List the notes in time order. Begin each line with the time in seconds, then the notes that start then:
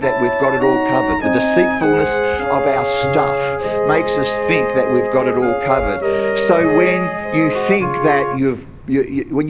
0.00 C#4 E4 C#5 A5
0.58 D#4 F#4 A#5
1.20 C4 D#4 D#5 G#5
1.79 G#3 G#4 C5 F#5
2.39 C#4 C#5 F5
3.02 C#3
3.59 G#3 C5 D#5
5.41 C#4 C#5 F5
6.00 G3 A#4 D#5
6.60 G#3 G#4
7.22 C5
7.54 F#4
7.79 C#3 F4 G#4 C#5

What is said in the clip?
that we've got it all covered. The deceitfulness of our stuff makes us think that we've got it all covered. So when you think that you've you, you, when